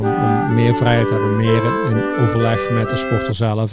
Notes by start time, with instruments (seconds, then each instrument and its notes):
0.00 tuba G3, clarinet B3 D4, flute G4
0.46 tuba F#3, clarinet D4, flute A4
0.91 tuba G3, clarinet G4, flute B4
1.43 tuba A3, clarinet E4 A4, flute C5
1.89 tuba B3, clarinet D4 G4, flute D5
2.13 clarinet A4
2.37 tuba G3, clarinet G4 B4
2.84 tuba C4, clarinet C5, flute E5